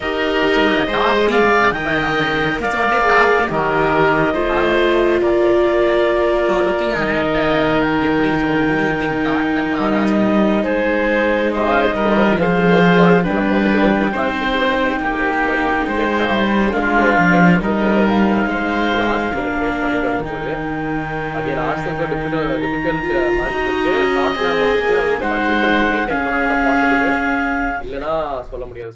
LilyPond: <<
  \new Staff \with { instrumentName = "clarinet" } { \time 4/4 \tempo 4 = 69 dis''4. f''8 g''4 f''4 | dis''2 d''2 | dis''4 g''2~ g''16 dis''8.~ | dis''16 c''4 dis''4 f''4 g''8.~ |
g''2.~ g''16 f''8.~ | f''16 dis''8 f''2~ f''8 g''8.~ | g''2 ais''2 | gis''4 fis''4 f''2 | }
  \new Staff \with { instrumentName = "oboe" } { \time 4/4 ais'4 c''8 d''8 dis''4 d''4 | ais'4 c''4 ais'2~ | ais'1~ | ais'16 gis'4 c''8 ais'8 c''4 b'8.~ |
b'16 c''4 g'4 c''4 f'8.~ | f'16 ais'4 c''4 ais'4.~ ais'16~ | ais'2. dis''4~ | dis''4 c''4 gis'2 | }
  \new Staff \with { instrumentName = "viola" } { \time 4/4 g'4 gis'4 ais'4. gis'8 | g'4 f'2. | dis'1~ | dis'2~ dis'16 gis'4 d'8.~ |
d'16 dis'2. d'8.~ | d'16 dis'2 d'4 dis'8.~ | dis'2~ dis'8 f'8 fis'4 | gis'4 dis'4 cis'2 | }
  \new Staff \with { instrumentName = "cello" } { \time 4/4 dis'4 gis4 dis4 ais4 | dis4 a4 ais2 | dis2.~ dis16 g8.~ | g16 gis4. g8 f4 g8.~ |
g16 c'4 ais4 gis8 g8 gis8 f16~ | f16 g4 gis4 ais4 dis8.~ | dis2. dis'8 cis'8 | c'8 ais8 gis4 cis'2 | }
>>